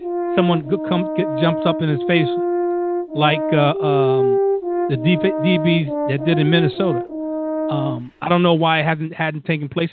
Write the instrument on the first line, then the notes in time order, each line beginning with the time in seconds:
horn
0.00 F4
0.64 D#4
1.87 F4
3.08 D#4
3.70 G4
4.61 F4
4.91 D#4
5.85 D4
6.18 D#4
6.30 F4
6.41 F#4
6.76 F4
7.09 D#4